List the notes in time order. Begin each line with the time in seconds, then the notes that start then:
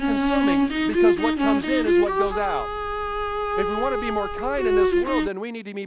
0.00 C#4
0.70 D#4
0.94 F4
1.17 D#4
1.37 C#4
1.63 D#4
1.86 F4
2.06 G4
2.30 G#4
4.58 F#4
4.92 F4
5.07 D#4